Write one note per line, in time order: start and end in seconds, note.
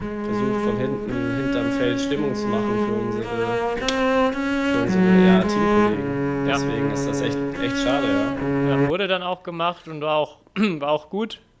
0.00 1.09 G#3
1.11 2.15 C#4
2.15 3.22 G#3
3.22 3.76 A#3
3.80 4.33 C4
4.33 4.87 C#4
4.87 5.42 F#3
5.42 5.92 G#3
5.92 7.54 C#3
7.56 8.37 C#4
8.41 8.90 C#3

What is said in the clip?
versucht von hinten, hinterm Feld Stimmung zu machen für unsere, für unsere ja, Teamkollegen. Ja. Deswegen ist das echt, echt schade, ja. Ja, wurde dann auch gemacht und war auch, war auch gut.